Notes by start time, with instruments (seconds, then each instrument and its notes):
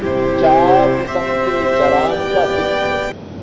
0.00 cello C3, viola E4, violin G4 C5
1.06 cello C4, viola G4, violin C5 E5
2.07 cello B3, violin D5 G5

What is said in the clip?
چار قسم کے جرائم کا ذکر ہے،